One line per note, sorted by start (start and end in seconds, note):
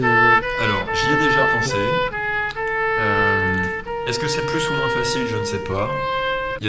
0.02 0.41 A4
0.41 0.84 B4
0.86 1.69 A4
1.69 2.11 B4
2.11 2.53 G#4
2.55 3.83 A4
3.85 5.76 A#4
5.76 6.59 C5